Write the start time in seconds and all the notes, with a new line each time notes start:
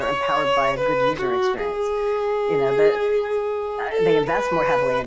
0.00 C#5
0.77 B4
1.18 F#4
1.57 G#4
3.90 A4
4.26 B4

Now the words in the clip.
are empowered by a good user experience. You know that uh, they invest more heavily in